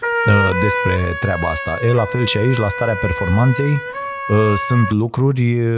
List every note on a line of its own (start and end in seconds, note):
0.02 0.51 A#4
0.51 0.96 B4
0.96 1.94 C#5
1.96 3.93 B4
3.93 4.91 C#5